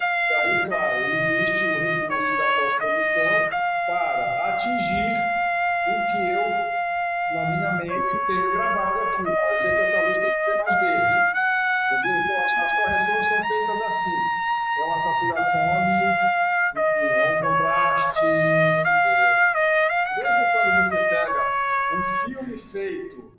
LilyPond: \new Staff \with { instrumentName = "trumpet" } { \time 4/4 \tempo 4 = 86 f''4 dis''2 cis''4 | dis''4 f''2.~ | f''2.~ f''16 cis''8.~ | cis''4~ cis''16 dis''2 f''8.~ |
f''16 fis''4 gis''2 ais''8.~ | ais''2 f''2 | dis''4 cis''4 dis''4 f''4 | dis''8 f''16 fis''16 f''4 dis''8 cis''4. | }